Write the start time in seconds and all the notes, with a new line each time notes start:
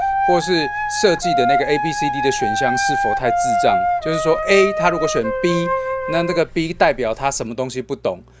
0.00 G5
0.39 G#5
1.22 F5
1.59 G#5
2.40 G5
3.22 F5
4.00 D#5
5.22 C5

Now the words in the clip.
或是设计的那个 A、B、C、D 的选项是否太智障？就是说 A 他如果选 B，那那个 B 代表他什么东西不懂，